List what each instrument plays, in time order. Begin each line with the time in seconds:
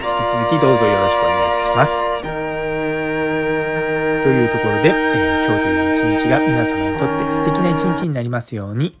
0.00 cello A#3, trombone F4, violin D5 A#5
2.20 cello D#3, trombone D#4, violin A#4 G5
4.43 cello D#4
6.94 cello D#3, trombone C#4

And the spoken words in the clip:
引き続きどうぞよろしくお願いいたします。というところで、えー、今日という一日が皆様にとって素敵な一日になりますように。